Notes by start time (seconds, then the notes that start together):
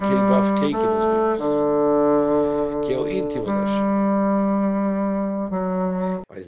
0.00 G3
0.72 A3
1.38 D3
3.45 G3
5.50 F#3